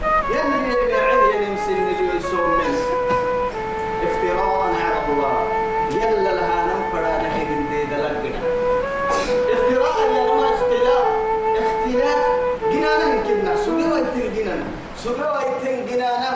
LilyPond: \new Staff \with { instrumentName = "flute" } { \time 4/4 \tempo 4 = 136 dis''8 cis''4. c''4 gis'4~ | gis'4 cis''4 b'2 | a'1~ | a'1~ |
a'2. b'4 | cis''4 b'4. a'4. | b'4 a'2 b'4~ | b'8 a'4. gis'4 e'4 | }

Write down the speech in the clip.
يلي يمعني يلي سن اللي يسوم من. افتراء على الله. يلا لها ننفر نهي دي دلقنا. افتراء يا لما اختلاف اختلاف جنانا كنا. سوقي ويتن جنانا سوقي ويتن جنانا.